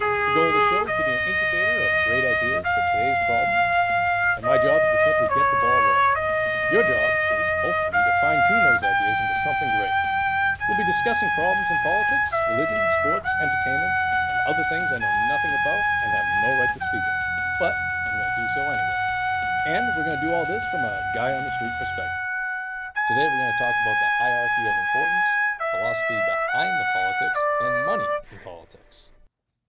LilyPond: \new Staff \with { instrumentName = "trumpet" } { \time 4/4 \tempo 4 = 68 gis'4 dis''2 f''4~ | f''4 dis''4 cis''4 dis''4~ | dis''4 f''4 g''2 | gis''2 e''4 fis''4~ |
fis''4 gis''2 fis''4~ | fis''1~ | fis''2 gis''2~ | gis''4 e''4 fis''4 d''4 | }